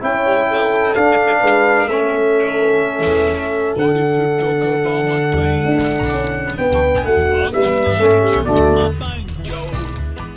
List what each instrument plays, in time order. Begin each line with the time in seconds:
0.00 tuba C#4, trombone E4, horn C#5, trumpet G5
0.48 horn A4
0.95 trombone D4, tuba D4, trumpet F5
1.39 tuba G#3, horn B4
1.87 tuba A3, trombone C#4, horn A4, trumpet E5
3.76 tuba D3, trombone D4, trumpet F#5
5.65 tuba D4
6.10 tuba C#4
6.57 tuba B3, horn B4, trumpet G5
7.04 tuba A3, horn F#4, trumpet F#5
7.51 tuba G3, horn B4, trumpet E5
7.97 tuba A3, trombone C#4, horn A4
8.20 horn G4
8.43 tuba D3, trombone A3, horn F#4, trumpet D5